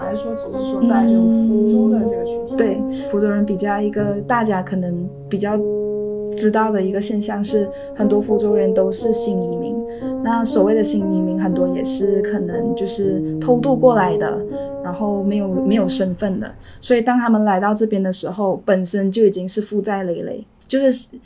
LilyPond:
\new Staff \with { instrumentName = "tuba" } { \time 4/4 \tempo 4 = 120 cis'4 c'4 cis'4 gis4 | ais4 c'4 cis'2 | cis2. gis4~ | gis2. cis'4 |
c'8 ais8 a4 ais2 | c'4 d'4 dis'4 c'4 | gis4 ais4 dis2 | gis4 cis'2 c'4 | }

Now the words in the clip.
还是说只是说在这种福州的这个群体？嗯，对，福州人比较一个大家可能比较。知道的一个现象是，很多福州人都是新移民。那所谓的新移民，很多也是可能就是偷渡过来的，然后没有没有身份的。所以当他们来到这边的时候，本身就已经是负债累累，就是